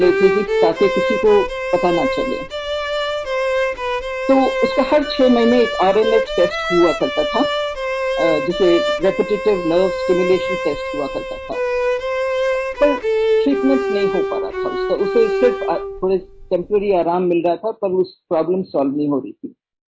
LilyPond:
\new Staff \with { instrumentName = "violin" } { \time 4/4 \tempo 4 = 120 g'4 a'8 c''4 b'8 c''4~ | c''4 d''4. c''4 b'8 | c''2 d''2 | c''8 d''8 e''4 d''4. c''8~ |
c''4 d''4 c''2~ | c''2. b'4 | c''4. b'8 a'4 g'4~ | g'4 fis'4 g'2 | }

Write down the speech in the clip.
लेती थी ताकि किसी को पता ना चले। तो उसका हर छह महीने एक आरएनएस टेस्ट हुआ करता था जिसे रेपिटेटिव नर्व स्टिमुलेशन टेस्ट हुआ करता था। पर ट्रीटमेंट नहीं हो पा रहा था उसका। उसे सिर्फ़ थोड़े टेम्पररी आराम मिल रहा था पर उस प्रॉब्लम सॉल्व नहीं हो रही थी।